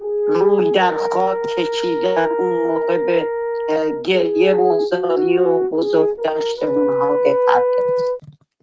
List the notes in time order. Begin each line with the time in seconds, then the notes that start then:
0.00 G#4
0.78 A#4
4.11 G#4
4.90 F#4
5.73 G#4
6.17 A#4
6.57 B4